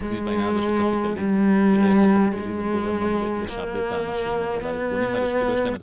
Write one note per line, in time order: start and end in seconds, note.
0.01 1.16 G#3
1.17 2.31 G3
2.31 3.47 G#3
3.48 4.61 A#3
4.61 5.76 B3